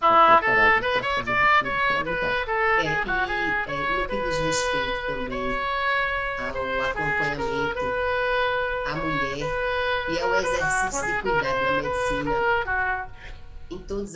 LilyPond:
\new Staff \with { instrumentName = "oboe" } { \time 4/4 \tempo 4 = 147 e'4 a'4 b'8 cis''8 d''4 | cis''4 b'4 a'4 gis'8 fis'8 | gis'4 cis''4 b'2~ | b'4 cis''2. |
c''4 gis'4 ais'4 b'4~ | b'2 cis''4 b'4~ | b'4 ais'8 b'8 fis'8. cis'16 gis'8 ais'8 | c''4 b'4 ais'4 fis'4 | }